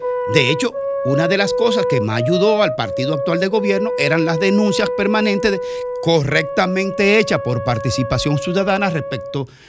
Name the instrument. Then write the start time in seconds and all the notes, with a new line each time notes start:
horn
0.00 B4
0.71 C#5
1.38 B4
2.08 D#5
2.81 C#5
3.49 B4
6.28 C#5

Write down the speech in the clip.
De hecho, una de las cosas que más ayudó al partido actual de gobierno eran las denuncias permanentes de- correctamente hechas por participación ciudadana respecto